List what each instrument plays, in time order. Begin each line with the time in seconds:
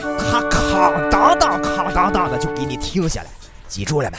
0.00 bassoon D3, clarinet D4, oboe F#4, flute D5
1.95 flute A4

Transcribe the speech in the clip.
他哐当当哐当当的就给你停下来。记住了没？